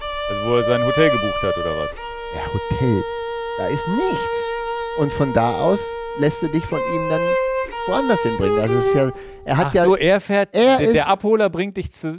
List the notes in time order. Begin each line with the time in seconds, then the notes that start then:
0.00 D5
1.96 A#4
6.71 C5
7.71 A#4
8.40 G#4
8.66 G4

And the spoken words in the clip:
Also wo er sein Hotel gebucht hat oder was? Ja, Hotel. Da ist nichts. Und von da aus lässt du dich von ihm dann woanders hinbringen. Also es ist ja, er hat Ach ja, so, er fährt, er der, ist- der Abholer bringt dich zu...